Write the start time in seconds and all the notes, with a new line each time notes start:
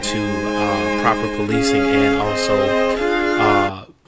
0.00 G#3 D#4 C5 G#5
1.47 C#4 G#4 F5
2.19 G#4 C5
2.25 C4 D#5
2.96 D4 F4 F5